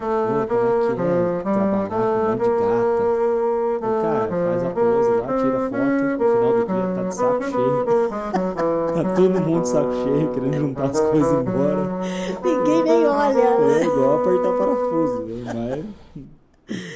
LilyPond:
\new Staff \with { instrumentName = "bassoon" } { \time 4/4 \tempo 4 = 126 a4 ais4 f4 g4 | a4 ais2. | a4 f4 ais4 c'4 | cis'4 ais4 fis4 b8 cis'16 b16~ |
b8 ais8 gis8 fis8 e4 fis4 | b,2~ b,8 cis8 dis8 e8 | fis2 b4 ais8 gis8 | ais4 b2. | }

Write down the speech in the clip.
ô, como é que é trabalhar com um monte de gata? Falei, cara, faz a pose lá, tira a foto, no final do dia tá de saco cheio. tá todo mundo de saco cheio, querendo juntar as coisas e ir embora. Ninguém nem olha, É né? igual apertar parafuso, né? mas.